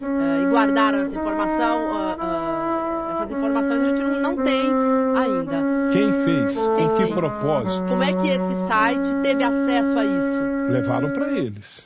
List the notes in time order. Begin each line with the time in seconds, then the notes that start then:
0.00 C#4
1.14 D#4
2.17 E4
3.29 C#4
4.35 C4
5.45 C#4
6.54 A3
7.08 G#3
7.63 F#3
8.73 C#4